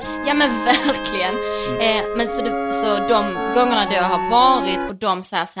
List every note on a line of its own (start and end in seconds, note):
0.00 2.26 G#3
0.00 1.21 D#4
0.00 2.26 C5
0.00 1.19 G#5
1.20 3.33 G#4
1.20 2.25 D#5
2.25 3.33 C#4
2.25 4.64 C#5
2.25 3.31 F5
3.32 3.57 A3
3.32 3.85 C#4
3.32 3.85 F#5
3.57 3.84 G#3
3.85 4.37 F#3
3.85 4.36 F#4
3.85 4.35 A5
4.35 4.90 C#4
4.35 4.89 F4
4.35 4.88 G#5
4.64 4.90 B4